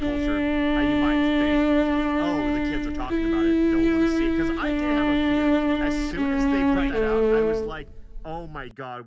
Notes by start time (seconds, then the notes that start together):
0.00 D4
3.09 E4
4.60 D4
6.16 C#4
6.92 A3